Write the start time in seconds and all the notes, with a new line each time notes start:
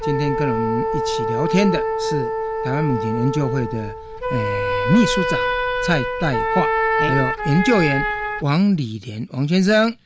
0.00 A4
4.21 B4
6.32 A4
7.37 G#4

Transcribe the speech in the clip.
今天跟我们一起聊天的是台湾猛禽研究会的呃秘书长蔡代化，哎还有研究员王礼莲王先生。